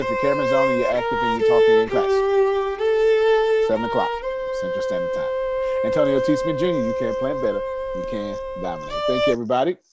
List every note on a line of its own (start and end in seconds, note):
0.00 0.94 C5
0.96 1.39 A#4
1.39 1.86 A4
1.89 2.78 G4
2.78 3.72 A4
3.75 4.21 A#4
4.22 8.89 C5
8.89 9.35 D5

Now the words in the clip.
if your camera's on and you're active and you're talking in class. Seven o'clock Central Standard Time. Antonio T. Smith Jr., you can't plan better. You can dominate. Thank you, everybody.